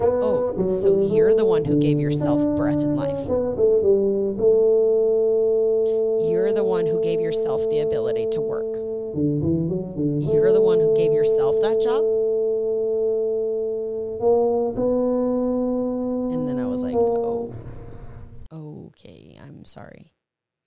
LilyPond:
\new Staff \with { instrumentName = "tuba" } { \time 4/4 \tempo 4 = 110 b4 fis8 g8 a4 d4 | d'4. cis'8 b8 a8 g4 | a1~ | a1~ |
a8. d8 e8 fis8 d8 a4~ a16~ | a1~ | a2 ais4 b4~ | b2. ais4 | }